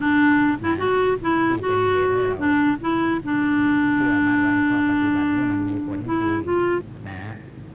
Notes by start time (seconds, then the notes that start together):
0.00 D4
0.60 E4
0.77 F#4
1.21 E4
1.59 F#4
2.37 D4
2.81 E4
3.24 D4
6.04 E4
6.43 F4